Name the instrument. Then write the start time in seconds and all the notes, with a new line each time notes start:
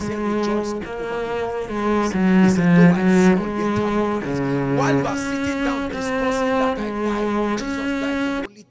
cello
0.00 G#3
0.85 A#3
1.68 G#3
2.14 F#3
2.56 F3
2.95 F#3
3.37 G#3
4.23 C#3
5.06 C#4
5.92 C4
6.76 G#3
7.59 C#4